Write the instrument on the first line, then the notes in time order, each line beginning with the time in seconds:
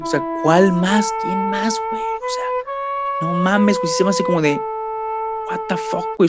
saxophone
0.00 E4
0.87 A4
2.19 B4
2.64 C#5
3.53 B4
4.40 A4